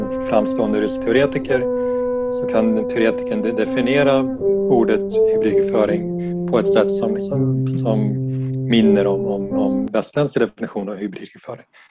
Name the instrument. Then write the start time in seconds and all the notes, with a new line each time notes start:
tuba
0.00 C4
1.47 B3
3.65 C4
4.39 G3
5.11 A3
5.49 G3
5.88 F3
6.61 G3
7.32 C3
8.81 G3
9.50 C4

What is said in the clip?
framstående rysk teoretiker så kan teoretikern definiera ordet hybridkrigföring på ett sätt som, som, som minner om, om, om västländska definitioner av hybridkrigföring.